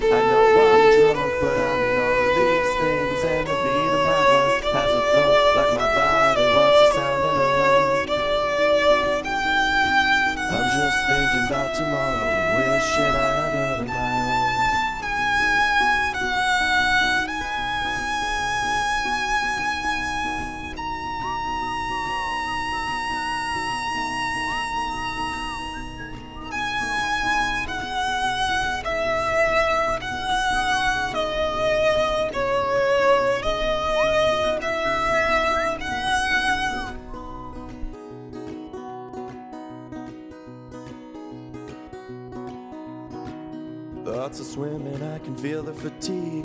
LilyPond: \new Staff \with { instrumentName = "violin" } { \time 4/4 \tempo 4 = 52 a'4 b'2 cis''4 | d''4 e''8 d''8 cis''4 d''4 | g''4 fis''4 e''2 | a''4 gis''4 fis''4 gis''4~ |
gis''2 ais''2~ | ais''2. gis''4 | fis''4 e''4 fis''4 dis''4 | cis''4 dis''4 e''4 fis''4 | }